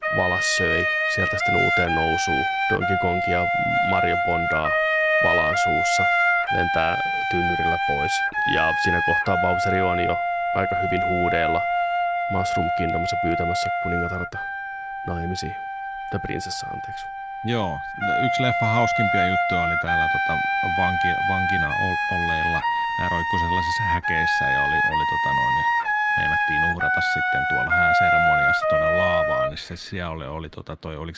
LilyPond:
\new Staff \with { instrumentName = "trumpet" } { \time 4/4 \tempo 4 = 65 dis''4. f''8 g''4 f''4~ | f''4 dis''4 f''4 g''4~ | g''4 gis''4 f''2~ | f''2.~ f''8 g''8~ |
g''2.~ g''8 f''8~ | f''4. g''2 gis''8~ | gis''8 ais''4. gis''4 ais''4 | gis''4 fis''4 f''4 dis''4 | }